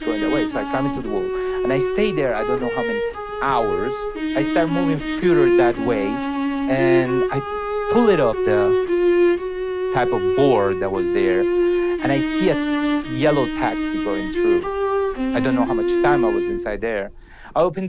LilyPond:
\new Staff \with { instrumentName = "viola" } { \time 4/4 \tempo 4 = 115 dis'4 cis'4 fis'2~ | fis'8 gis'8 ais'4 gis'2 | dis'4 cis'8 dis'8 f'4 cis'4~ | cis'4 f'8 fis'8 gis'2 |
fis'4 f'4 fis'2~ | fis'4 f'2 dis'4 | d'4 dis'2~ dis'8 f'8 | g'4 c'4 f'2 | }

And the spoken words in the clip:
going that way. So I climbed into the wall, and I stayed there. I don't know how many hours. I start moving further that way, and I pull it up the type of board that was there, and I see a yellow taxi going through. I don't know how much time I was inside there. I opened